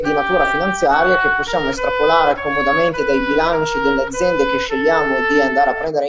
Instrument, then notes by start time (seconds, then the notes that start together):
oboe
0.03 G4
0.89 F#4
1.46 A#4
1.76 B4
2.36 C#5
2.92 B4
3.51 A#4
4.13 B4
4.69 A4